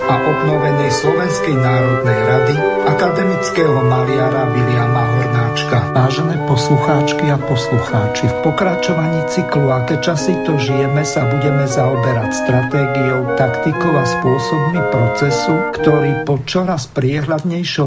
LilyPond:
<<
  \new Staff \with { instrumentName = "trumpet" } { \time 4/4 \tempo 4 = 118 c''4 d''2 e''4 | fis''4 g''8 fis''8 e''4 cis''4 | d''1~ | d''8 fis''2 e''4 fis''8~ |
fis''1 | gis''4 f''2 fis''8 ais''8 | gis''4 f''4 fis''4 gis''4 | ais''4 f''2 g''4 | }
  \new Staff \with { instrumentName = "horn" } { \time 4/4 g'4. a'8 b'4 c''4~ | c''4 b'2 a'4~ | a'2.~ a'8 fis'8~ | fis'8 a'2 ais'4 b'8~ |
b'1 | gis'2 cis''2 | dis''4 cis''2 b'4 | ais'4 c''4 ais'2 | }
  \new Staff \with { instrumentName = "trombone" } { \time 4/4 e'4 d'4 g'2 | a'4 d'4 g'4 e'4 | fis'1~ | fis'8 d'2 e'4 dis'8~ |
dis'1~ | dis'4 cis'4 gis'4 fis'8 f'8 | dis'4 gis'4 cis'8 dis'8 f'4~ | f'4 dis'4 d'4 ais4 | }
  \new Staff \with { instrumentName = "tuba" } { \time 4/4 c'4 b4 g4 c'4 | a4 g2 a4 | d1~ | d4. d'4 cis'4 b8~ |
b1 | c'4 cis'4. c'8 ais4 | c'4 cis'4 ais4 f4 | fis4 gis4 ais4 dis4 | }
>>